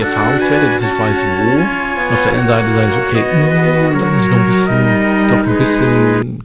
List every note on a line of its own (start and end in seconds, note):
0.00 0.80 D4
0.00 1.57 F#4
0.00 0.39 A4
0.00 0.40 F#5
0.40 0.79 B4
0.40 0.79 G#5
0.80 1.96 C#4
0.80 3.49 C#5
0.80 1.57 A5
1.57 2.35 F4
1.57 2.35 G#5
1.96 2.35 B3
2.36 3.12 A#3
2.36 4.68 F#4
2.36 3.14 F#5
3.12 3.90 B3
3.12 3.92 D#5
3.49 3.88 B4
3.92 4.69 F#3
3.92 5.49 A#4
3.92 4.66 C#5
4.66 5.44 G3
4.66 6.22 D#4
4.66 5.44 D#5
5.44 6.22 G#3
5.44 6.22 G#4
5.44 6.22 B4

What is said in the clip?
Erfahrungswerte, dass ich weiß, wo. Und auf der anderen Seite sage ich, okay, mh, mm, da muss ich noch ein bisschen, doch ein bisschen